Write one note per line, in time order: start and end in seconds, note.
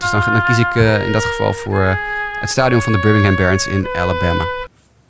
0.00 0.84 F4
0.84 1.69 A#4
1.71 2.56 G#4
2.56 3.83 C#5
3.83 4.67 B4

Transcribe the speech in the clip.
Dus dan, dan kies ik eh, in dat geval voor eh, het stadion van de Birmingham Barons in Alabama.